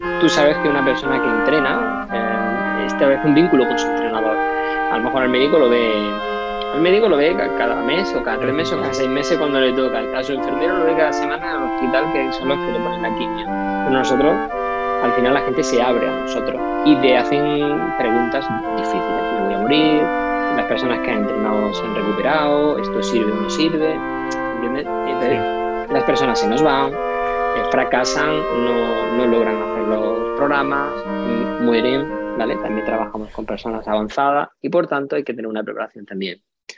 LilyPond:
<<
  \new Staff \with { instrumentName = "flute" } { \time 4/4 \tempo 4 = 58 c''4 d''4 dis''4 f''4 | g''4 dis''4 f''2 | e''2 f''4 g''4 | a''4 g''4 f''4 e''4 |
f''4 g''4 f''2 | e''4 d''2 c''4 | f''4 g''4 f''4 dis''4~ | dis''4 d''4 dis''4 c''4 | }
  \new Staff \with { instrumentName = "oboe" } { \time 4/4 gis'8 g'8 f'4 g'4 gis'4 | g'4 c''2 ais'4 | c''2 b'8 a'8 c''4~ | c''4 b'8 cis''8 d''4 c''4 |
b'8 a'8 g'4 c''4 d''4~ | d''8 c''4. b'4 g'4 | c''4 d''8 dis''8 d''4 c''4~ | c''4 ais'2~ ais'8 gis'8 | }
  \new Staff \with { instrumentName = "clarinet" } { \time 4/4 f'8 dis'8 d'8 c'8 ais8 dis'4 d'8 | dis'2 gis'4 g'8 f'8 | g'2 f'4 e'4 | f'8 e'8 d'4 g'2 |
f'4 e'2 d'4 | e'8 g'8 a'8 d'8 g'8 f'8 e'4 | f'4 ais'4 gis'4 g'4 | f'2 dis'2 | }
  \new Staff \with { instrumentName = "bassoon" } { \time 4/4 f4 ais8 gis8 g4 gis8 ais8 | dis4 gis2 cis'4 | c'2 d'4 e'4 | f4 g8 a8 b4 c'4 |
d'4 e'4 a4 b4 | c'4 f4 g4 c4 | a4 ais4 b4 c'8 ais8 | a4 ais8 gis8 g8 dis8 gis4 | }
>>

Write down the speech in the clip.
tú sabes que una persona que entrena eh, establece un vínculo con su entrenador. A lo mejor al médico lo ve, al médico lo ve cada mes o cada tres meses o cada seis meses cuando le toca. A su enfermero lo ve cada semana en el hospital, que son los que le ponen la quimio. Pero nosotros, al final la gente se abre a nosotros y te hacen preguntas difíciles. ¿Me voy a morir? las personas que han entrenado se han recuperado, esto sirve o no sirve, ¿entiendes? Y entonces las personas se nos van, eh, fracasan, no, no, logran hacer los programas, mueren, ¿vale? También trabajamos con personas avanzadas y por tanto hay que tener una preparación también,